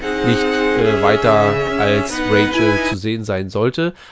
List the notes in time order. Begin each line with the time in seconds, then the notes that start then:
0.00 C4 D#4 G#4 F#5
0.84 C#4 E5
1.25 C#3
1.68 C#4
2.09 B3 D#4 B4 F#5
2.52 E4 G#5
2.75 D#4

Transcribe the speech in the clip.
nicht äh, weiter als Rachel zu sehen sein sollte.